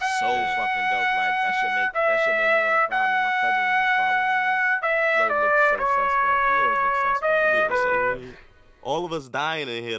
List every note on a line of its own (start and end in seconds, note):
0.00 1.92 F#5
1.94 2.90 E5
2.90 4.82 F#5
4.82 5.29 E5
5.29 5.77 D5
5.78 7.21 C#5
7.21 7.69 D#5
7.70 8.18 B4